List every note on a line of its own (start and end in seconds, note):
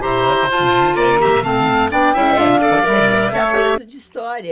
0.00 0.50 E4
0.00 0.47 G4
0.00 0.95 C5
0.00 0.48 A#5
0.49 1.19 F4
0.49 0.95 F4
0.49 0.95 A5
0.95 1.43 A#3
0.95 1.19 D5
0.95 1.42 A#5
1.19 1.42 G4
1.19 1.43 E5
1.43 1.91 A3
1.43 1.90 C4
1.43 1.90 F5
1.43 1.90 A5
1.90 2.14 B3
1.90 2.14 D4
1.90 2.13 D5
1.90 2.38 G5
2.13 2.37 C#4
2.13 2.35 E4
2.13 2.60 E5
2.35 2.84 D4
2.35 2.58 F4
2.35 2.85 F5
2.60 2.82 A4
2.60 3.32 D5
2.82 3.31 G3
2.82 3.29 A#4
2.82 3.78 E5
3.31 3.78 A3
3.31 3.54 A4
3.31 3.78 C#5
3.54 3.78 G4